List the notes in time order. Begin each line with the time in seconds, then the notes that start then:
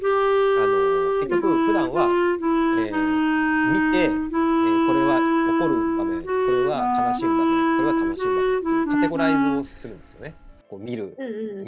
0.00 G4
1.28 F4
1.40 E4
1.92 F4
2.38 E4
2.89 D#4
4.30 E4
6.24 F#4
6.72 B3
7.18 E4
8.16 F#4
8.61 E4
8.85 D4
9.13 C#4